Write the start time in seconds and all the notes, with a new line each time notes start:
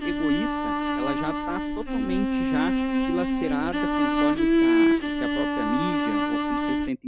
0.00 D4
1.86 C4
3.72 D4
4.37 E4
5.01 D4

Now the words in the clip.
egoísta ela já está totalmente já dilacerada conforme o que, a, o que a própria mídia ou a política tenta